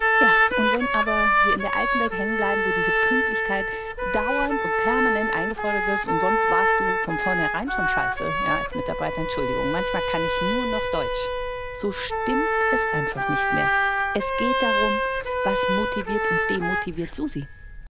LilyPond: \new Staff \with { instrumentName = "oboe" } { \time 4/4 \tempo 4 = 114 a'4 b'8 cis''8 d''4 cis''4 | a'2.~ a'8 b'8~ | b'8 a'2 gis'4 a'8~ | a'4. gis'4 fis'4 cis''8~ |
cis''8 b'2.~ b'8~ | b'2. a'4~ | a'4 g'2 c''4~ | c''4 b'4. a'4 gis'8 | }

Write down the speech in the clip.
Ja, und wenn aber wir in der alten Welt hängen bleiben, wo diese Pünktlichkeit dauernd und permanent eingefordert wird und sonst warst du von vornherein schon scheiße, ja, als Mitarbeiter, Entschuldigung, manchmal kann ich nur noch Deutsch. So stimmt es einfach nicht mehr. Es geht darum, was motiviert und demotiviert Susi.